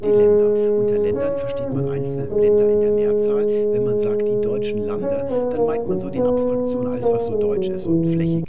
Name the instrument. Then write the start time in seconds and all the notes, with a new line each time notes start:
tuba
0.01 G#3
1.14 C#4
1.71 C#3
2.29 G#3
5.01 C#4
5.29 B3
5.56 A#3
5.86 F#3
6.16 B3
7.02 A#3
7.31 G#3
7.54 F#3
7.85 E3